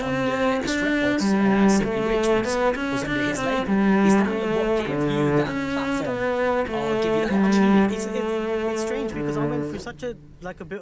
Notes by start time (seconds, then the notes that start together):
0.00 C4
0.66 D4
1.20 G3
1.83 A3
2.44 B3
2.75 C#4
3.06 D4
3.36 C4
3.66 G3
4.25 A3
4.86 D3
5.46 C#4
6.05 B3
6.67 A3
7.29 G3
7.89 A3
9.12 D3